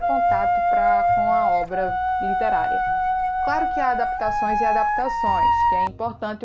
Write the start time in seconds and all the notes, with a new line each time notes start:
0.00 F5
1.69 F#5
4.18 G#5
5.04 A#5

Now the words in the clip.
contato pra, com a obra literária. Claro que há adaptações e adaptações, que é importante